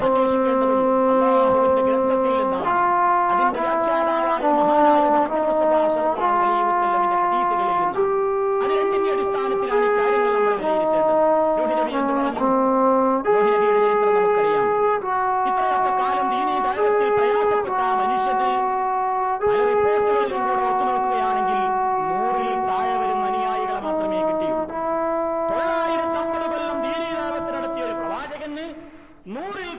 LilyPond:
\new Staff \with { instrumentName = "trombone" } { \time 4/4 \tempo 4 = 68 c'2. f'4 | e'4 d'4 dis'4 f'4~ | f'4 g'2 gis'4 | dis'4. cis'8 c'4 gis'4~ |
gis'4 fis'2 gis'4 | fis'2 gis'4 fis'4~ | fis'2. dis'4 | e'1 | }